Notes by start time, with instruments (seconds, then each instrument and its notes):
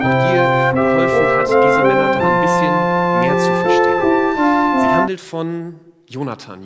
0.00 tuba C3, trombone E4, horn C5, trumpet G5
0.37 trombone F4
0.72 tuba C4, trombone G4, trumpet E5
1.12 tuba A#3
1.46 tuba A3, trombone C4, trumpet F5
1.81 tuba G3, trumpet G5
2.19 tuba F3, trombone F4, trumpet A5
3.27 trombone G4
3.64 tuba F4, trombone A4
3.99 tuba E4, trombone G4
4.36 tuba D4, trombone F4, horn F5
4.72 tuba C4, horn E5